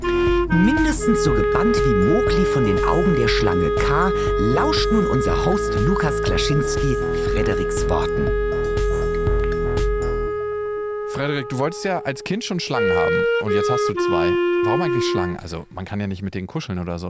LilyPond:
\new Staff \with { instrumentName = "clarinet" } { \time 4/4 \tempo 4 = 125 f'4 dis'4 gis'2~ | gis'1~ | gis'1~ | gis'1~ |
gis'1~ | gis'1~ | gis'2~ gis'8 ais'4. | gis'4 f'2. | }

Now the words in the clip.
Mindestens so gebannt wie Mogli von den Augen der Schlange K, lauscht nun unser Host Lukas Klaschinski Frederiks Worten. Frederik, du wolltest ja als Kind schon Schlangen haben und jetzt hast du zwei. Warum eigentlich Schlangen? Also man kann ja nicht mit denen kuscheln oder so.